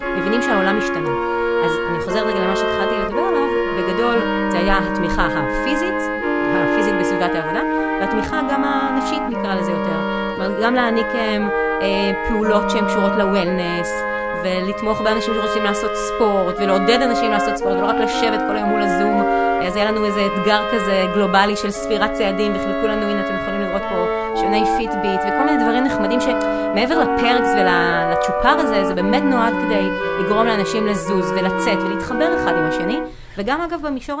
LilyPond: <<
  \new Staff \with { instrumentName = "flute" } { \time 4/4 \tempo 4 = 58 cis''2 dis''4 cis''4~ | cis''4 c''4 ais'2 | gis'4 cis''4 c''4 ais'4 | dis''4 c''4 dis''2 |
f''4 fis''4 f''4 dis''4~ | dis''4 e''2~ e''8 g''8 | fis''4 e''4 fis''4 d''4 | b'4 cis''2 b'4 | }
  \new Staff \with { instrumentName = "oboe" } { \time 4/4 gis'4 ais'4 c''4 ais'4~ | ais'4 gis'2~ gis'8 g'8 | dis'4 ais'4. gis'8 g'8 gis'8 | ais'4 gis'4 c''2 |
cis''8 c''8 ais'4 gis'8 ais'8 c''4~ | c''4 cis''2. | a'4 b'4 fis'2 | b'2 ais'4 fis'4 | }
  \new Staff \with { instrumentName = "clarinet" } { \time 4/4 f'2 fis'4 f'4 | dis'2 f'4 dis'8. cis'16 | c'4 dis'2.~ | dis'2~ dis'8 gis'4.~ |
gis'4 cis'8 dis'8 f'8 g'8 gis'4~ | gis'2. a'8 e'8 | d'2 cis'4 b8 cis'8 | d'4 g'4 fis'8 e'8 dis'4 | }
  \new Staff \with { instrumentName = "bassoon" } { \time 4/4 cis'4 ais4 a4 ais8 gis8 | g4 gis4 d'4 dis'4 | gis4 g4 gis4 dis4 | g4 gis2. |
cis'4 ais8 c'8 cis'4 gis4~ | gis4 cis'2 a4 | d'4 gis4 ais4 b8 a8 | g8 fis8 e4 fis4 b,4 | }
>>